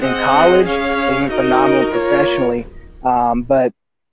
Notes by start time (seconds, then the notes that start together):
0.00 C4 G#4 D#5 F#5
0.64 C#4 C#5 F5
1.27 D#4 F#4 A#4 D#5
1.90 A#3 F4 C#5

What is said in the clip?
in college and even phenomenal professionally. Um, but